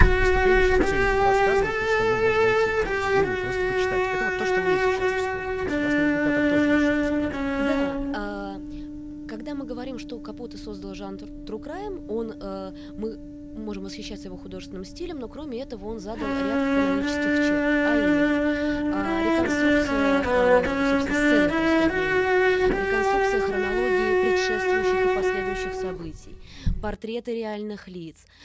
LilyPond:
\new Staff \with { instrumentName = "cello" } { \time 4/4 \tempo 4 = 74 fis'4 g'4 a'4. g'8 | fis'2. d'4~ | d'4 cis'4 d'2~ | d'1~ |
d'1 | cis'4 d'2~ d'8 e'8 | d'8 cis'8 b8 cis'8 d'8 e'8 fis'4 | g'4 fis'2. | }